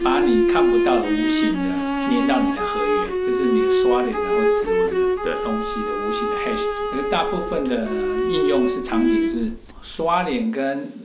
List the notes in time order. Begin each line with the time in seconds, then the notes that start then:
0.00 F4
1.03 D#4
1.54 C#4
2.56 G#4
3.08 F#4
4.12 G#4
4.66 A4
4.91 F#4
5.17 G#4
7.85 F#4
8.90 E4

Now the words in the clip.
把你看不到的无形的 粘到你的合约，就是你的刷脸的或指纹的东西的无形的 hash 值。可是大部分的应用是场景是刷脸跟